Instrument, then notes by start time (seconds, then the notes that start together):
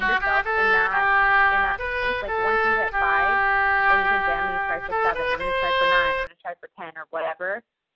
oboe
0.00 F#4
0.20 G4
0.44 A4
0.91 G4
1.78 B4
2.27 A4
2.92 G4
4.90 A4
5.14 B4
5.39 C5